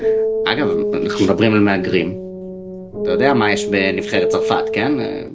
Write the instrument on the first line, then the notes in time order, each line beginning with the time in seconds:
tuba
0.00 A3
0.56 G#3
1.75 F#3
2.94 G#3
4.11 A3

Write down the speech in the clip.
אגב, אנחנו מדברים על מהגרים. אתה יודע מה יש בנבחרת צרפת, כן?